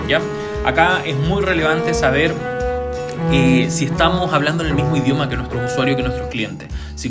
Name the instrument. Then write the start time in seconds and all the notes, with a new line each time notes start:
double bass
0.00 G#3
1.59 A#3
2.38 B3
3.17 E3
3.93 F#3
4.74 B2
5.54 B3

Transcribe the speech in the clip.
¿ya? Acá es muy relevante saber eh, si estamos hablando en el mismo idioma que nuestros usuarios, que nuestros clientes, si